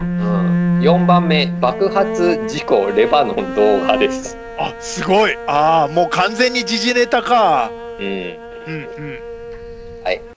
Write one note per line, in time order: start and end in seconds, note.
0.00 1.68 F3
1.70 2.54 A3
2.55 3.38 A#3
3.38 4.23 C4
4.23 10.33 A#3